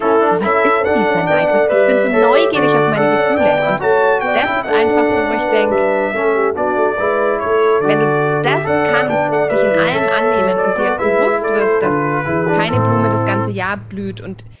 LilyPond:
<<
  \new Staff \with { instrumentName = "trumpet" } { \time 4/4 \tempo 4 = 142 a'4 e''4 fis''4 g''8 fis''8 | e''2 d''4 fis''4 | g''4 a''4 g''4 fis''4~ | fis''4. e''2 d''8~ |
d''4. cis''4 d''4. | e''8 fis''4 g''8 fis''8 e''4.~ | e''4 d''4 e''4 d''8 c''8 | b'2 a'2 | }
  \new Staff \with { instrumentName = "horn" } { \time 4/4 e'4 a'2 d''4~ | d''4 cis''4 a'4 d''4~ | d''4 cis''4 d''8 e''8 a'4~ | a'8 b'2 a'8 g'8 fis'8~ |
fis'8 b'4 a'2~ a'8~ | a'8 d''2. cis''8~ | cis''4. b'16 a'16 b'4 a'4~ | a'4 gis'4 e'2 | }
  \new Staff \with { instrumentName = "trombone" } { \time 4/4 cis'8 d'8 e'4 d'2 | b'4 a'8 g'8 fis'4 a'4 | d'8 e'8 fis'4. e'8 d'4~ | d'2~ d'8 cis'4 d'8~ |
d'8 e'2 fis'4. | g'8 a'4 d'4 b'4 a'8~ | a'4. fis'8 e'2 | f'4 e'8 d'8 c'2 | }
  \new Staff \with { instrumentName = "tuba" } { \time 4/4 a4 cis'4 d'8 cis'8 b8 a8 | g4 a4 d4 d'8 cis'8 | b4 a4 b8 cis'8 a8 d'8 | cis'8 b8 a8 g4 a4 b8 |
a8 gis4 a4 d4.~ | d8 d'8 cis'8 b8 a8 g8 e8 a8~ | a8 fis4 b8 gis4 a4 | d4 e4 a,2 | }
>>